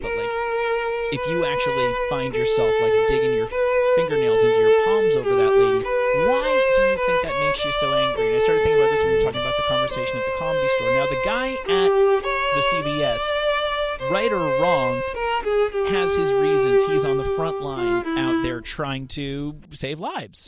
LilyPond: \new Staff \with { instrumentName = "violin" } { \time 4/4 \tempo 4 = 103 ais'2 b'2 | a'2 b'4 a'4~ | a'4 g'4 b'4 c''4 | b'8 cis''8 d''4 a'2 |
d''4 c''2. | g'4 cis''4 d''2 | c''2 ais'8 gis'8 g'4~ | g'2~ g'8 f'8 e'4 | }